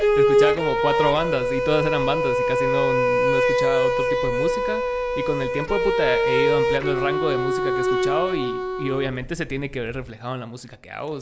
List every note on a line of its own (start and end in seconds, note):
0.00 0.57 G#4
0.58 1.14 A#4
1.16 5.67 B4
5.67 6.80 A#4
6.82 9.09 F#4